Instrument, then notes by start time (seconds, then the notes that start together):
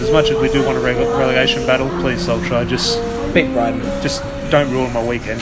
tuba
0.00 A3
0.93 A#3
1.89 F3
2.84 A#3
3.33 C4
3.82 C#4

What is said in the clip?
As much as we do want a rele- relegation battle, please, Solskjaer, just Beat Brighton. just don't ruin my weekend.